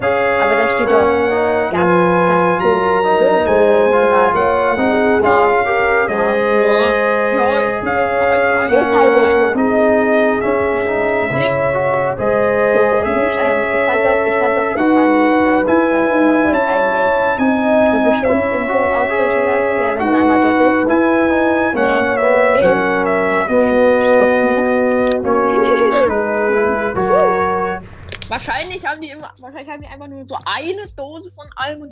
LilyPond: <<
  \new Staff \with { instrumentName = "trumpet" } { \time 4/4 \tempo 4 = 69 f''4 fis''4 gis''4 ais''4 | gis''4 fis''4 f''4 dis''4~ | dis''4 f''4 fis''4 dis''4 | e''2 dis''4 e''4~ |
e''4 fis''4 gis''4 a''4 | gis''4 e''2 fis''4 | gis''4 fis''8 e''8 fis''8 e''8 dis''4~ | dis''4 cis''4 b'4 cis''4 | }
  \new Staff \with { instrumentName = "horn" } { \time 4/4 cis''2 b'4 ais'4 | c''4 cis''8 gis'4 ais'8 c''4~ | c''4 cis''4 ais'4 gis'4~ | gis'4 cis''4 c''4 cis''4~ |
cis''4 b'2 cis''4 | dis''4 cis''2 b'4~ | b'4 cis''4 ais'4 fis'4~ | fis'2 gis'4 ais'4 | }
  \new Staff \with { instrumentName = "trombone" } { \time 4/4 gis'4 cis'8 dis'8 f'4. dis'8~ | dis'8 f'4 dis'8 f'8 g'8 gis'4~ | gis'2 cis'4 dis'4 | cis'8 dis'8 e'8 fis'8 gis'2 |
a'4 fis'4 e'2 | dis'4 e'8 fis'8 gis'4 fis'4 | e'8 dis'8 cis'8 b8 cis'4 b4~ | b4 cis'4 dis'8 e'8 fis'4 | }
  \new Staff \with { instrumentName = "tuba" } { \time 4/4 cis'4 ais4 f4 fis4 | gis4 ais8 c'8 cis'4 gis4~ | gis4 cis'4 ais4 c'4 | cis'4 cis4 gis4 cis'4~ |
cis'4 dis'4 e'8 dis'8 cis'4 | c'4 cis'2 dis'4 | e'4 ais4 fis4 b4~ | b4 ais4 gis4 fis4 | }
>>